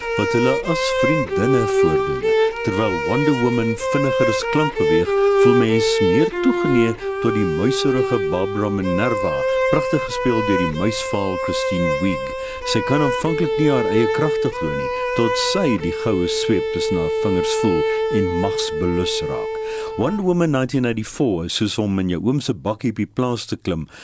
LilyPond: \new Staff \with { instrumentName = "violin" } { \time 4/4 \tempo 4 = 95 ais'4 c''4 g'4. a'8 | ais'2 c''4 ais'8 a'8 | g'4 a'4 f'4 g'4~ | g'2 c''2 |
b'4 c''2. | b'4 a'2 b'4~ | b'4 a'2.~ | a'1 | }